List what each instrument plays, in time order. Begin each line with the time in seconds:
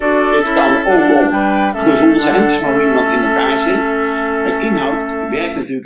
0.00 bassoon D4, clarinet F#4, oboe A4, flute D5
0.41 bassoon C#4, clarinet E4, flute E5
0.86 clarinet D4, bassoon D4, flute F#5
1.30 bassoon G3, oboe B4, flute G5
1.73 bassoon A3, clarinet C#4, oboe A4, flute E5
2.15 bassoon D3, clarinet D4, flute F#5
2.58 bassoon A3, clarinet C#4, flute E5